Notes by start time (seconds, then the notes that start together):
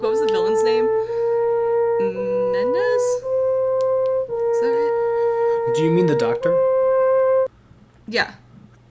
0.00 A4
1.06 A#4
2.14 B4
3.22 C5
4.28 A#4
6.40 C5